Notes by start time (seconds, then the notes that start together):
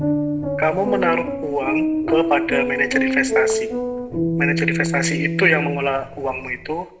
0.00 D4
0.42 C#4
0.84 B3
1.23 C#4
1.63 D#4
2.07 E4
2.49 B3
2.91 C4
3.29 A3
3.70 B3
4.13 E3